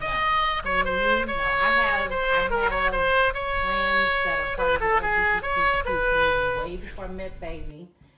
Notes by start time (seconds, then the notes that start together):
0.00 D#5
0.64 C#5
0.84 C5
1.27 C#5
2.09 C5
2.50 A#4
2.70 C#5
2.91 C5
3.33 C#5
4.58 B4
4.80 A4
5.02 G#4
5.42 C#5
5.85 B4